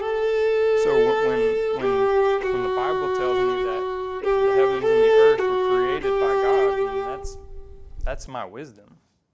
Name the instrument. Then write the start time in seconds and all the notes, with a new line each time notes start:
violin
0.00 A4
1.81 G4
2.42 F#4
4.23 G4
4.82 A4
5.38 F#4
6.02 G4